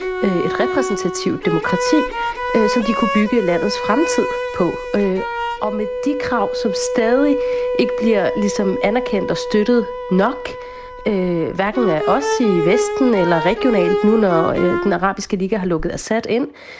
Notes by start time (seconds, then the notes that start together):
0.00 F#4
1.42 G#4
1.62 B4
2.11 A#4
2.35 B4
2.82 C#5
3.25 B4
5.16 A#4
5.60 B4
11.73 F#4
11.98 G#4
12.20 A4
12.42 G#4
13.12 A#4
13.56 G#4
14.28 F#4
14.55 F4